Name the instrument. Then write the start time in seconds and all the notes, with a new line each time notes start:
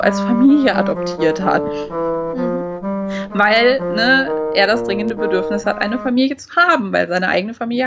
bassoon
0.01 G3
0.47 G#3
0.70 G3
0.94 F3
1.16 D#3
1.39 D3
1.89 E3
2.35 F3
2.81 G3
3.29 G#3
3.78 F3
4.24 D#3
4.69 A#2
5.15 D#3
5.63 G#3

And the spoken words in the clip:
als Familie adoptiert hat. Mhm weil ne, er das dringende Bedürfnis hat, eine Familie zu haben, weil seine eigene Familie